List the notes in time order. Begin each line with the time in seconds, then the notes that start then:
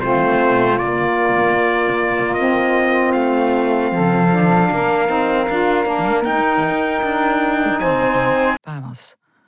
0.00 A3 C4 F4 C5
0.78 A#3 D5
2.33 C4 D#5
3.12 A3 F5
3.91 F3 A4
4.28 D4
4.70 A#3 A#4
5.06 C4 D#4
5.49 D4 F4
5.85 A#3 D4
6.24 D#4 G5
7.02 D4
7.79 C4 C5 G#5